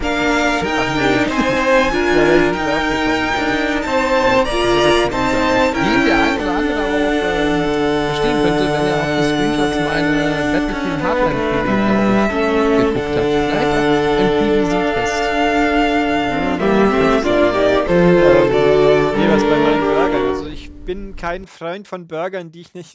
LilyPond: <<
  \new Staff \with { instrumentName = "violin" } { \time 4/4 \tempo 4 = 94 f''4 g''4 gis''2 | g''2 a''4 ais''4 | a''4 g''4 fis''2~ | fis''1~ |
fis''2~ fis''16 e''4.~ e''16~ | e''16 fis''2~ fis''8. f''4~ | f''2 e''4 d''4 | c''4 d''4 ais'2 | }
  \new Staff \with { instrumentName = "violin" } { \time 4/4 ais'2 c''4 ais'4~ | ais'2 c''4 d''4 | c''4 ais'8 a'2~ a'8~ | a'1~ |
a'4~ a'16 b'2 a'8.~ | a'1~ | a'2 g'4 f'8 g'8 | a'2. g'8 fis'8 | }
  \new Staff \with { instrumentName = "viola" } { \time 4/4 d'4 dis'2 f'4 | dis'2. f'4 | dis'4 e'4 d'2~ | d'1~ |
d'2.~ d'16 cis'8.~ | cis'16 d'2.~ d'8.~ | d'4. c'8 ais8 c'8 d'8 dis'8 | f'4 fis'4 d'2 | }
  \new Staff \with { instrumentName = "cello" } { \time 4/4 ais4 dis'8 d'8 c'4 d'4 | dis'4~ dis'16 d'8. c'4 ais4 | c'4 cis'4 d'2 | d2.~ d16 d'8.~ |
d'8. cis'8 b8 a8 g4 a8.~ | a16 d2~ d8. d'4~ | d'2 g8 a8 ais4 | f8 dis8 d4 g8 a8 ais4 | }
>>